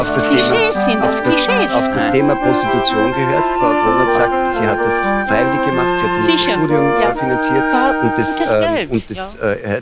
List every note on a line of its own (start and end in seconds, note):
0.00 0.71 D3
0.00 0.71 A3
0.00 0.72 F#4
0.00 1.68 D5
0.71 0.98 G3
0.71 0.95 B3
0.71 2.16 G4
0.95 1.22 A3
0.95 1.19 C4
1.20 1.46 B3
1.20 1.43 D4
1.43 1.66 G3
1.43 1.67 B3
1.66 2.37 C4
1.66 1.93 C4
1.66 1.92 E5
1.93 2.15 D4
1.93 2.17 F5
2.15 2.39 E4
2.15 3.58 C5
2.15 3.11 G5
2.40 2.64 D4
2.40 2.64 F4
2.64 2.88 E4
2.64 2.86 G4
2.86 3.10 C4
2.86 3.10 E4
3.10 3.34 F4
3.10 5.26 F4
3.10 4.06 A5
3.34 3.58 E4
3.58 3.84 D4
3.58 4.30 D5
3.84 4.04 C4
4.04 4.28 A#3
4.04 4.54 G5
4.30 4.53 C4
4.30 4.77 C5
4.53 4.77 A3
4.53 4.65 F5
4.65 5.72 G5
4.77 5.01 A#3
4.77 5.24 D5
5.02 5.25 G3
5.25 5.70 C4
5.25 5.72 E4
5.25 6.68 C5
5.70 6.65 F3
5.70 7.15 F4
5.70 6.67 A5
6.67 7.13 A#3
6.67 7.14 D5
6.67 7.16 F5
7.13 8.56 D#4
7.13 8.61 D#4
7.13 8.57 A#4
7.13 8.60 G5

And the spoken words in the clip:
auf das Klischees Thema, sind auf das Klischees. auf das. Thema Prostitution gehört. Frau Frohnert sagt, sie hat das freiwillig gemacht, sie hat damit Sicher, ihr Studium ja. äh, finanziert. War und das, gutes ähm, Geld, und das ja. äh, Herr